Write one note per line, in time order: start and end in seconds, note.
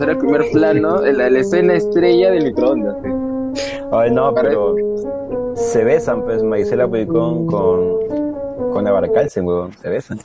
0.00 0.24 C4
0.24 0.49 A#3
0.52 1.24 G#3
1.24 1.49 G3
1.49 2.00 G#3
2.01 2.51 A#3
2.55 2.77 D#4
2.77 3.02 C#4
3.03 3.52 C4
3.52 4.03 C#4
4.06 4.54 A#3
4.54 5.03 G#3
5.03 5.28 C#4
5.29 5.55 B3
5.55 6.06 A#3
6.06 6.31 B3
6.32 6.56 A3
6.56 6.79 G#3
6.79 7.04 F#3
7.07 7.57 E3
7.58 8.09 A3
8.09 8.32 D4
8.32 8.57 C#4
8.58 9.06 B3
9.06 9.28 A3